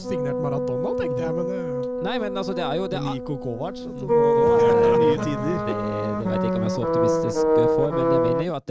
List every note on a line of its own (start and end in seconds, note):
0.00 4.07 B3
4.07 5.15 A#3
5.15 6.23 G#3
6.23 6.78 F#3
6.79 7.33 E3
7.33 7.87 D#3
7.88 8.43 E3